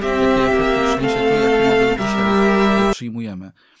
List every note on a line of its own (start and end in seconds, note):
0.00 1.98 C4
0.00 0.51 C4
0.00 0.98 G4
0.00 0.99 E5
0.52 0.98 A#3
0.98 1.96 A3
0.98 1.97 A4
0.98 1.97 F5
1.97 2.93 G3
1.97 2.93 G4
1.97 2.93 A#4
1.97 2.93 E5